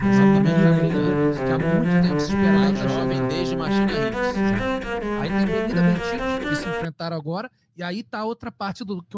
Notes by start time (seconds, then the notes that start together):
0.01 G3
0.44 E3
0.92 D3
1.36 C3
1.62 E3
1.84 F3
2.07 D3
2.28 G3
2.74 C3
3.65 G3
3.92 A3
4.12 B3
4.34 G3
4.59 C4
4.82 A#3
5.01 G#3
5.29 G3
5.47 A3
5.73 F3
5.96 A#3
6.18 C4
6.43 D4
6.62 A#3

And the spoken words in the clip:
Essa uma menina tá ainda isso. que há muito tempo se espera. A mais tá jovem chegando. desde Martina Rins. Exato. Aí tem Belinda Bentite, que se enfrentaram agora, e aí tá outra parte do que